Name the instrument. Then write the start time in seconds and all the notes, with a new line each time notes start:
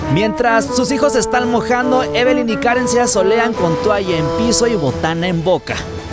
bassoon
0.00 D#4
0.45 C#4
0.66 B3
0.87 A3
1.80 D3
2.23 D4
2.47 C#4
2.66 B3
3.13 A3
3.53 B3
4.03 E3